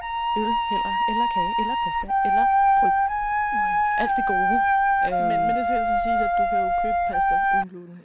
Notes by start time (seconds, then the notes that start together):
0.00 A#5
2.07 G5
3.07 G#5
4.08 G5
5.10 F5
7.12 G5